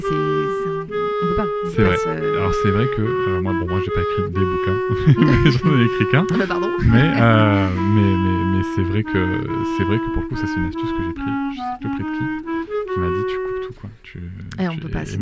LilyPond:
\new Staff \with { instrumentName = "clarinet" } { \time 4/4 \tempo 4 = 140 g'2 gis'2 | a'4 gis'2 fis'4 | e'8 fis'8 gis'4 fis'2 | f'4 fis'2 f'4 |
cis'4 d'4 e'2~ | e'4 dis'4 e'2 | dis'4 e'4 cis'4 b8 cis'8 | dis'4 e'8 gis'8 fis'2 | }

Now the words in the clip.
C'est, un- On peut pas. C'est pas vrai. se- Alors c'est vrai que euh, moi, bon, moi, j'ai pas écrit des bouquins, j'en ai écrit qu'un. Ah bah, pardon. mais euh, mais mais mais c'est vrai que c'est vrai que pour le coup ça c'est une astuce que j'ai pris je sais plus auprès de qui qui m'a dit tu coupes tout quoi tu, Eh, on tu- peut pas, et sinon.